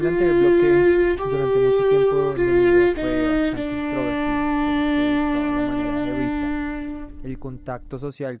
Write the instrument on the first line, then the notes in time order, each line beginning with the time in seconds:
viola
0.00 F4
1.18 G4
2.36 F4
2.96 D#4
3.56 D4